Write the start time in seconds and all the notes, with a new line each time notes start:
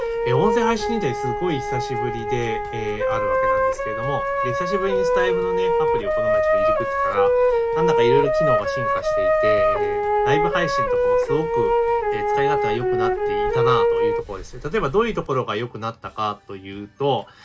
0.00 A#4
0.77 G#4
2.99 C5
3.76 C#5
4.89 B4
5.26 A#4
6.02 D#5
6.75 C#5
7.14 B4
7.51 A#4
8.24 D#5
8.63 C#5
9.02 D#5
9.75 G#4
10.51 C#5
10.87 B4
11.27 A#4
12.01 G#4
12.77 F#4
13.16 G#4
13.50 A#4